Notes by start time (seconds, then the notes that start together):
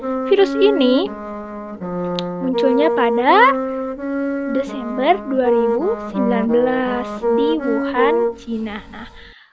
0.00 C4
0.35 C#4
1.04 G#3
1.79 F3
2.52 A#3
3.25 C4
3.96 C#4
4.66 G#3
5.43 A#3
5.78 G#3
6.12 G3
6.46 D#3
6.85 G#3
7.20 A#3
7.57 C#4
7.95 A#3